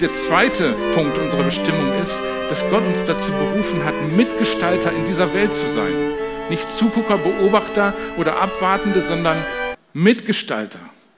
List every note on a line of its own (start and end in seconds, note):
0.00 0.48 C4
0.00 0.76 D#4
0.00 0.52 G4
0.00 0.77 C5
0.51 1.03 G#3
0.51 0.77 C5
0.76 1.01 F4
0.76 1.02 B4
0.76 1.02 D5
1.01 1.28 D#3
1.01 1.27 G4
1.01 1.53 C5
1.01 1.54 D#5
1.28 1.53 F3
1.28 1.51 G#4
1.51 2.04 G3
1.51 1.77 D4
1.51 2.06 B4
1.51 2.05 D5
1.78 2.55 G4
2.05 2.55 C4
2.05 3.06 C5
2.05 2.55 D#5
2.55 3.06 F#3
2.55 3.08 A4
2.55 2.68 D5
2.72 2.83 D#5
2.83 4.11 D5
3.06 3.58 G3
3.06 3.59 G4
3.06 3.29 B4
3.29 3.55 A4
3.57 4.10 G#3
3.57 3.84 F4
3.57 4.09 B4
3.84 5.12 E4
4.09 4.60 A3
4.09 8.19 A4
4.09 5.13 C#5
4.60 5.11 A2
5.11 6.14 D3
5.11 6.15 D4
5.11 6.16 F#5
6.15 8.72 A3
6.15 8.20 C#4
6.15 8.69 E5
8.20 9.23 A4
8.20 8.72 C#5
8.69 9.21 D4
8.69 9.75 D5
8.69 9.20 F#5
9.21 9.47 C#4
9.21 9.75 B4
9.21 9.75 G5
9.50 9.75 B3